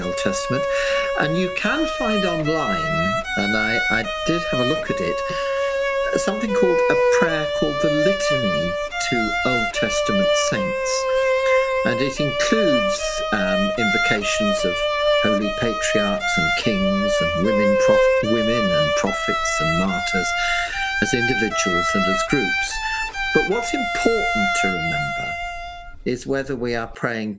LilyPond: \new Staff \with { instrumentName = "violin" } { \time 4/4 \tempo 4 = 74 cis''2 dis''4 e''4 | fis''4 dis''4 cis''2 | b'4 d''2 f''4 | d''4 c''2 d''4 |
dis''4 f''8 dis''8 d''4 dis''4 | f''8 d''4 c''4 d''4 e''8~ | e''8 f''4 g''4 e''4 g''8 | a''8 g''8 f''2. | }